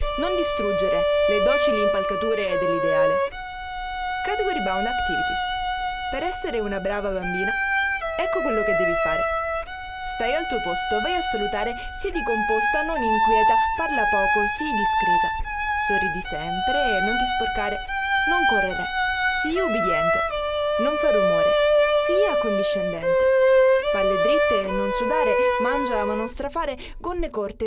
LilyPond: \new Staff \with { instrumentName = "violin" } { \time 4/4 \tempo 4 = 73 d''2. cis''4 | fis''1~ | fis''8. g''4 e''2 fis''16~ | fis''2~ fis''8. gis''4 a''16~ |
a''8. gis''4 a''4 gis''4 fis''16~ | fis''4.~ fis''16 g''4 fis''4 e''16~ | e''8. d''2.~ d''16 | c''4 d''4 b'2 | }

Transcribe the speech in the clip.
non distruggere le docili impalcature dell'ideale. Category Bound Activities. Per essere una brava bambina, ecco quello che devi fare. Stai al tuo posto, vai a salutare, sii di composta, non inquieta, parla poco, sii discreta. Sorridi sempre e non ti sporcare. Non correre. Sii ubbidiente. Non far rumore. Sii accondiscendente. Spalle dritte e non sudare, mangia ma non strafare, gonne corte